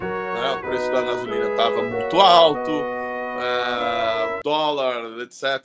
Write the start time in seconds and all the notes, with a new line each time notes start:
0.00 F#3 F#4 A#4 C#5
0.62 B3 D#4 F#4 B4
1.25 G#3 G#4 B4 E5
1.90 A#3 F#4 C#5
2.51 B3 B4 D#5
3.77 C#4 E4 E5
4.10 A#4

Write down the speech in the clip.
Né? O preço da gasolina estava muito alto, é, dólar, etc.